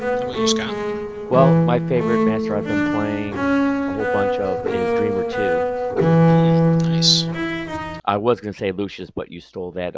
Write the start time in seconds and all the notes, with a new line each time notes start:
0.00 B3
0.35 A3
0.67 G#3
1.34 E3
1.99 A3
2.65 D4
3.35 C#4
3.99 B3
4.69 A#3
5.31 B3
6.00 E3
7.34 E4
7.67 D#4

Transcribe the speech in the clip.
How about you, Scott? Well, my favorite master I've been playing a whole bunch of is Dreamer 2. Mm, nice. I was going to say Lucius, but you stole that.